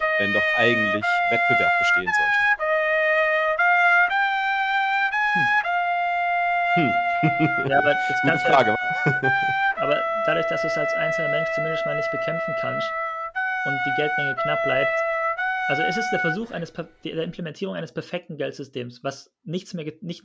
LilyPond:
\new Staff \with { instrumentName = "trumpet" } { \time 4/4 \tempo 4 = 117 dis''2 f''2 | gis''4 dis''2 f''4 | g''2 gis''4 f''4~ | f''2. fis''4~ |
fis''2 g''4 e''4~ | e''1~ | e''2 fis''2 | e''2 fis''2 | }